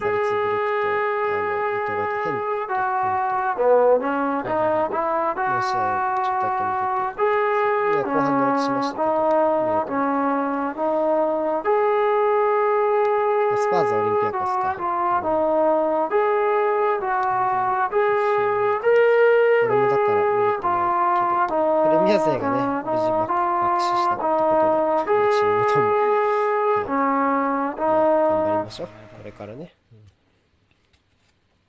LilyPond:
\new Staff \with { instrumentName = "trombone" } { \time 4/4 \tempo 4 = 67 gis'2. fis'4 | b8 cis'8 dis'8 e'8 fis'2 | gis'4 cis'4 dis'4 cis'4 | dis'4 gis'2. |
fis'8 f'8 dis'4 gis'4 fis'4 | gis'4 ais'4 gis'4 f'4 | dis'4 cis'8 dis'8 f'4 dis'4 | gis'2 cis'4 dis'4 | }